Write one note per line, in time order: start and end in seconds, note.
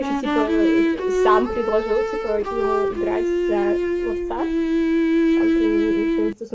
0.00 0.24 C#4
0.24 0.47 D4
0.47 0.96 E4
0.98 1.44 F#4
1.44 2.42 A4
2.44 2.93 G4
2.95 4.37 F4
4.37 6.32 E4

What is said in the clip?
еще, типа, сам предложил, типа, ему играть за ловца. Сам переместился